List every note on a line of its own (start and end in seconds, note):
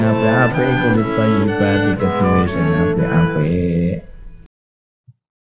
0.00 0.50 A3
0.00 0.51 E4
0.00 0.49 C5
0.00 0.53 A5
0.50 1.00 B3
0.50 0.99 D4
0.50 0.99 B4
0.50 0.96 G5
0.96 1.47 C#4
0.96 1.48 E4
0.96 1.97 A4
0.96 1.45 E5
1.47 1.96 D4
1.47 1.98 D4
1.47 1.96 F#5
1.96 2.45 G#3
1.96 2.47 B3
1.96 2.46 B4
1.96 2.23 E5
2.23 2.45 D5
2.45 2.96 A3
2.45 2.71 C#4
2.45 3.43 A4
2.45 2.94 C#5
2.71 2.95 D4
2.95 3.45 E3
2.95 3.43 E4
2.95 3.46 B4